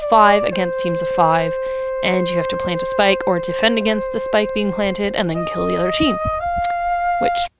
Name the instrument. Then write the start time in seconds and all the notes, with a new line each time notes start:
flute
0.00 D5
0.50 C5
5.32 D#5
6.39 F5